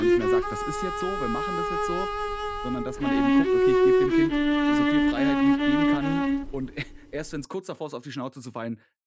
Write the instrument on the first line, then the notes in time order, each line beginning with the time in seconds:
viola
0.00 F4
0.20 F#4
0.41 G#4
3.02 C#4
3.44 F#4
4.10 E4
4.29 D4
5.15 C#4
5.57 D4
6.00 C#4